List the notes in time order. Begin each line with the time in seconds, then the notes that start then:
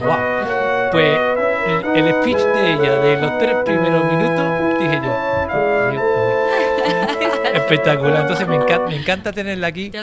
0.00 B3 F#4 B4 D#5
0.44 A#3 C#5 F#5
0.92 B3 D#5
1.15 B4
1.35 C#4 E4 E5
1.60 A#4
1.82 D#4 B4 F#5
2.30 G#3 E4 G#5
2.74 A3 C#5 F#5
3.19 B3 D#4 B4
3.64 E3 E4 G#5
4.59 E4
5.02 C#4 C#5 A5
5.48 G#3 D5 F5
5.95 A3 C5 A5
7.11 C#5 E5
8.01 A#3 C#4 F#5
8.46 B3 F#4 B4 D5